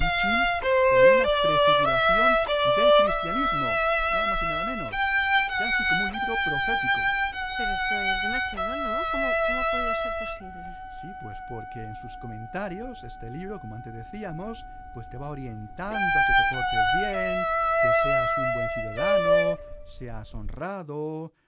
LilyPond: \new Staff \with { instrumentName = "violin" } { \time 4/4 \tempo 4 = 98 f''4 c''4 d''4 e''4 | d''4 e''2. | g''4 fis''4 g''2 | fis''2 e''2~ |
e''4 fis''2.~ | fis''1~ | fis''2 g''4 fis''4 | e''2. d''4 | }